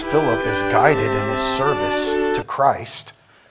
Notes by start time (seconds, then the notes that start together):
0.00 E4 G4 B4 G5
0.42 D4
0.81 C4 E5 A5
1.62 D4 F#4 D5
2.05 A4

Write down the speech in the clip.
Philip is guided in his service to Christ